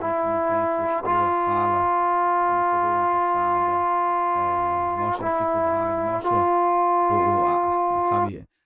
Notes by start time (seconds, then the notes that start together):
0.00 E4
1.05 F4
5.21 E4
6.23 F4